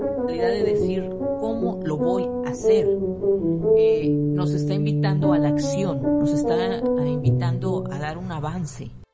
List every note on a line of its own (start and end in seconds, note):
0.00 0.17 C#4
0.17 0.37 B3
0.37 0.57 A#3
0.59 0.79 G#3
0.79 1.19 F#3
1.19 1.59 C#4
1.59 1.98 F#3
1.98 2.58 B3
2.62 2.81 A3
2.81 2.99 G3
2.99 3.20 F#3
3.22 3.40 G3
3.40 3.60 E3
3.62 4.00 A3
4.00 5.20 D3
5.21 5.61 D4
5.61 6.01 C#4
6.03 6.43 D4
6.43 6.81 A#3
6.81 7.21 B3
7.24 7.63 B2
7.63 8.03 F#3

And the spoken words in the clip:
de decir, ¿cómo lo voy a hacer? eh, nos está invitando a la acción, nos está ah, invitando a dar un avance,